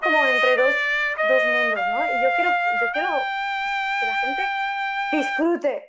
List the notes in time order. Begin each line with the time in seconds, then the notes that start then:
0.02 D#5
0.57 D5
1.16 D#5
1.76 F5
2.93 G5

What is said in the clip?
como entre dos, dos mundos, ¿no? Y yo quiero, yo quiero que la gente disfrute